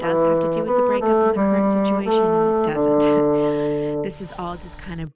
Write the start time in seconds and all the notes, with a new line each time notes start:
0.00 E3
0.65 B3
1.00 A3
1.35 G3
2.04 A3
2.72 D3